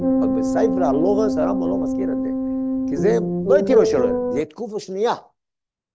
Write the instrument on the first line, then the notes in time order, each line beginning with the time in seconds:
tuba
0.00 C4
2.96 F3
3.44 G3
3.69 A3
3.95 B3